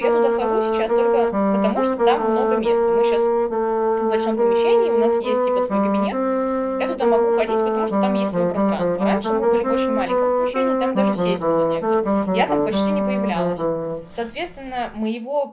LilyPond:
\new Staff \with { instrumentName = "bassoon" } { \time 4/4 \tempo 4 = 137 ais4 a4 ais4 g4 | c'8 ais8 a4 ais2 | a2 ais2 | b4 g4 c'2 |
ais4 a4 g4 f8 g8 | f8 g8 a8 ais8 c'4 b4 | c'4 g8 f8 e4 a8 g8 | fis8 d8 g4. f8 e4 | }